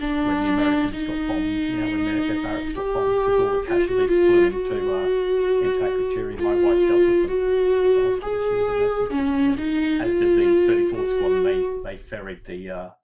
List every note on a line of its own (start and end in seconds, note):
0.00 0.91 D4
0.92 2.74 D#4
2.75 3.66 G4
3.68 3.88 F4
3.88 4.08 F#4
4.08 4.51 F4
4.51 6.33 F#4
6.39 7.27 F4
7.27 8.18 F#4
8.21 9.10 G#4
9.10 9.56 C#4
9.57 10.03 D#4
10.03 10.93 F4
10.93 11.84 F#4